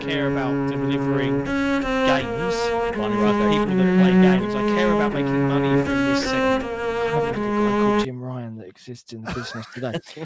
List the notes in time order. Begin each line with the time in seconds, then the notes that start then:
0.00 C#3
1.46 C#4
1.82 C4
2.20 A#3
2.94 G#3
3.67 F#3
4.38 G#3
5.12 C#3
5.85 C#4
6.24 C4
6.60 A#3
7.34 G#3